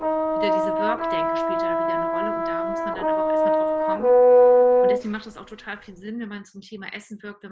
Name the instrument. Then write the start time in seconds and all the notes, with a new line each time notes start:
trombone
0.00 D#4
0.97 E4
3.00 D#4
4.00 B3